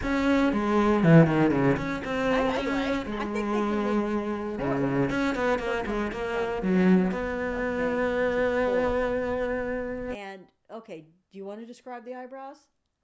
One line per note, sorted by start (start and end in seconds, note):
0.03 0.52 C#4
0.52 1.03 G#3
1.03 1.26 E3
1.26 1.50 D#3
1.50 1.76 C#3
1.76 2.02 C#4
2.04 2.55 C4
2.55 3.06 C#4
3.06 4.58 G#3
4.59 5.09 C#3
5.10 5.35 C#4
5.35 5.59 B3
5.59 5.84 A#3
5.86 6.11 G#3
6.11 6.62 A#3
6.62 7.11 F#3
7.11 10.15 B3